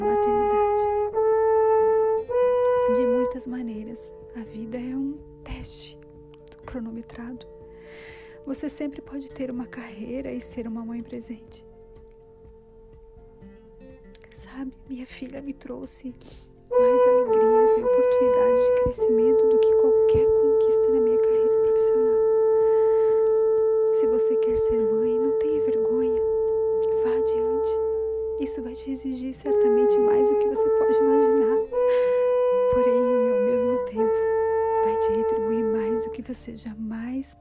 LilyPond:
\new Staff \with { instrumentName = "horn" } { \time 4/4 \tempo 4 = 53 gis'4 a'4 b'4 a'4~ | a'1~ | a'1~ | a'2~ a'8. b'8 a'8 b'16~ |
b'8. a'2.~ a'16~ | a'1~ | a'2 gis'4 a'4 | b'2 a'2 | }